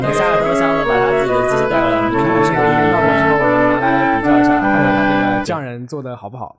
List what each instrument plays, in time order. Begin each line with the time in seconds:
0.00 bassoon G#3, clarinet G#4, oboe C5, flute D#5
0.42 bassoon C#4, oboe C#5, flute E5
0.83 bassoon A#3, clarinet F#4, flute F#5
1.10 flute E5
1.26 bassoon B3, oboe B4, flute D#5
1.49 bassoon A3
1.69 bassoon G#3, clarinet E4, flute E5
2.11 bassoon A3, oboe A4, flute C#5
2.53 bassoon D3, clarinet D4, flute F#5
2.92 bassoon A3, clarinet C#4, flute E5
3.37 bassoon B3, clarinet D4, flute D5
3.78 bassoon C#4, clarinet E4, flute G5
4.21 bassoon D4, clarinet D4, flute F#5
4.60 bassoon G3, oboe B4, flute G5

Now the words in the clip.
等下个周箱子把他自己的机器带过来，我们就看看是不是一明天明天比一还原。到货之后，我们拿来比较一下啊，看看他这个匠人做的好不好。